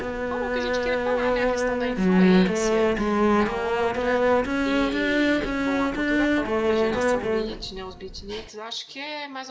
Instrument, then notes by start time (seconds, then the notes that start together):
cello
0.00 B3
1.97 F#3
2.47 A3
2.98 G#3
3.46 A#3
3.95 B3
4.45 C#4
4.92 D4
5.44 C#4
5.95 D4
6.45 A3
6.94 B3
7.22 A3